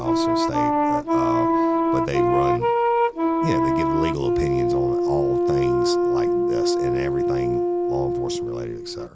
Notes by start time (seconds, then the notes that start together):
0.00 E4
0.50 D4
1.03 E4
2.09 F4
2.59 A#4
3.12 E4
4.14 F4